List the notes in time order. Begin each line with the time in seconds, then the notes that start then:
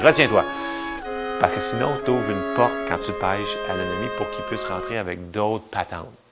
0.00 C#3 F4 C#5 G#5
0.52 E4
1.00 C4 G#4 D#5 F#5
2.00 C#4 C#5 E5
2.94 G#3 C5 D#5
4.45 F#4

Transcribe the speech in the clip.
Retiens-toi. Parce que sinon, tu ouvres une porte quand tu pêches à l'ennemi pour qu'il puisse rentrer avec d'autres patentes.